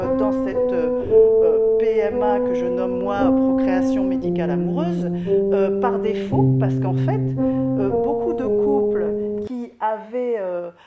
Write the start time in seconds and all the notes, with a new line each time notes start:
0.01 C4
0.53 B3
1.08 A3
2.11 B3
3.18 C4
4.22 F3
5.25 G3
6.31 C3
7.36 C4
7.89 A#3
8.42 G#3